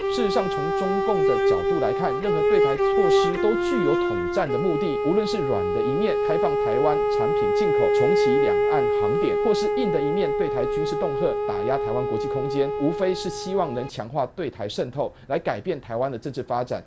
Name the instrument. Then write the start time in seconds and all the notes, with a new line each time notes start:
violin
0.00 G4
2.23 G#4
2.78 G4
3.35 F4
4.46 G#4